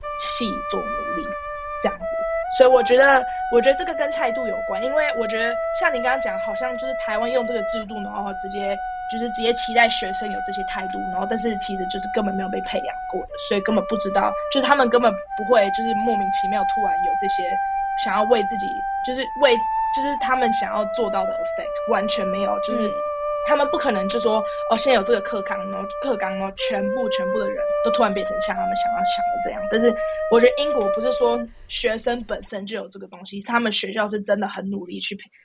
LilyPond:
\new Staff \with { instrumentName = "flute" } { \time 4/4 \tempo 4 = 61 d''2 e''8 fis''16 g''16 fis''4 | e''1 | fis''1~ | fis''4. d''2 g''8~ |
g''2.~ g''8 a''8~ | a''8 g''8 e''4 d''2~ | d''2. c''4 | d''8 dis''8 f''4 dis''4 d''4 | }